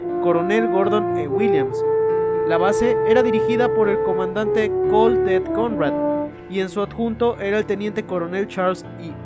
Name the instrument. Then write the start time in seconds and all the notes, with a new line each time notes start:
horn
0.00 F4
1.27 G4
1.69 A4
4.42 G#4
4.60 F#4
5.44 E4
5.69 D4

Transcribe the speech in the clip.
coronel Gordon E. Williams. La base era dirigida por el comandante Cole Ted Conrad y en su adjunto era el teniente coronel Charles E.